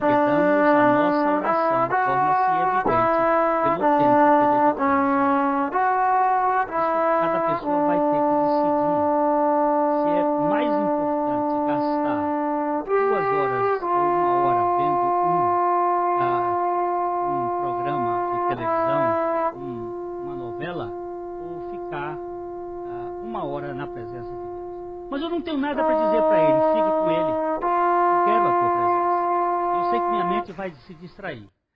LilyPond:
\new Staff \with { instrumentName = "trombone" } { \time 4/4 \tempo 4 = 63 d'4. e'8 fis'4 e'4 | d'4 cis'4 fis'4 e'4 | d'1~ | d'4. g'4 f'4.~ |
f'2.~ f'8 e'8~ | e'8 f'2.~ f'8~ | f'2. dis'4~ | dis'4 f'2. | }